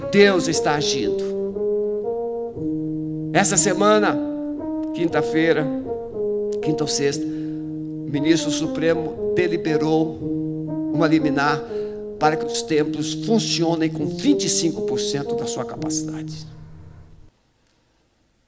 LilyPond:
\new Staff \with { instrumentName = "tuba" } { \time 4/4 \tempo 4 = 118 cis'8 c'8 ais8 gis8 g4 gis4 | ais4 dis2 dis'4 | d'4 dis'4 ais4 c'8 ais8 | gis4 ais4 dis2 |
dis'8 d'8 c'8 ais8 gis4 ais4 | dis4 dis'8 d'8 c'8 ais8 gis4 | ais4 dis2~ dis8 f8 | g4 gis4 ais4 dis4 | }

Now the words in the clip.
Deus está agindo. Essa semana, quinta-feira, quinta ou sexta, o ministro Supremo deliberou uma liminar para que os templos funcionem com 25% da sua capacidade.